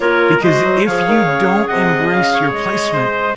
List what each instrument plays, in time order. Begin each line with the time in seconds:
0.00 bassoon A#3, clarinet F4 C#5, trumpet A#4
0.40 bassoon G#3, clarinet F#4 D#5, trumpet C5
0.64 bassoon F#3
0.85 bassoon F3, clarinet G#4 F5, trumpet C#5
1.06 bassoon D#3
1.25 bassoon C#3
1.66 bassoon C3, trumpet D#5, clarinet F#5
2.10 bassoon C#3, clarinet F5
2.33 trumpet C#5
2.51 bassoon G#3, clarinet D#5
2.93 trumpet C5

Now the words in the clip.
because if you don't embrace your placement,